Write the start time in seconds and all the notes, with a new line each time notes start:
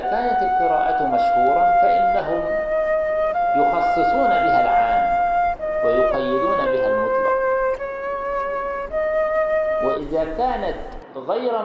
0.00 F#5
1.10 F5
2.22 D#5
3.33 F5
5.59 D#5
6.11 C#5
6.65 C5
7.78 C#5
8.89 D#5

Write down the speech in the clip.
كانت القراءة مشهورة فإنهم يخصصون بها العام ويقيدون بها المطلق. وإذا كانت غير